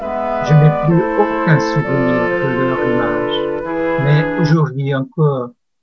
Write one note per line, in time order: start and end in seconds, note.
0.00 0.91 G#3
0.00 0.92 B3
0.00 0.88 B4
0.00 0.45 E5
0.45 0.90 D5
0.88 1.82 A3
0.88 1.83 E4
0.88 3.60 A4
0.88 1.81 C5
1.83 2.74 F3
1.83 3.64 F4
1.83 2.28 D5
2.29 2.74 C5
2.74 3.62 D3
2.74 4.53 B4
3.62 4.53 E3
3.62 4.09 E4
3.62 4.53 G#4
4.10 4.53 D4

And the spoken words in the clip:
Je n'ai plus aucun souvenir de leur image, mais aujourd'hui encore,